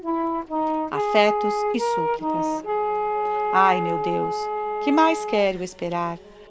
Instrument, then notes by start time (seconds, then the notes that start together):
saxophone
0.00 E4
0.47 D#4
0.91 G#4
1.76 A#4
2.18 D#4
2.63 G#4